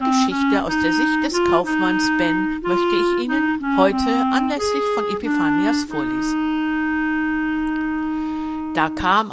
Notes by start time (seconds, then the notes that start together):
0.00 C4
0.29 C#4
0.66 D#4
1.30 F4
1.63 D#4
2.61 F4
3.25 D#4
3.58 C#4
3.89 C4
4.55 G#4
5.21 D4
5.87 D#4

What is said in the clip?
Geschichte aus der Sicht des Kaufmanns Ben möchte ich Ihnen heute anlässlich von Epiphanias vorlesen. Da kam